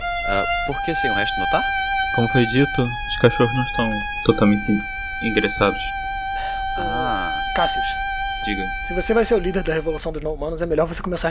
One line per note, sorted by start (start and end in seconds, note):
0.00 0.70 F5
0.70 2.84 G5
2.84 4.27 G#5
4.28 10.00 G5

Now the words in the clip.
Ah, por que sem o resto notar? Como foi dito, os cachorros não estão totalmente ingressados. Ah. Cassius, Diga. se você vai ser o líder da revolução dos não-humanos, é melhor você começar a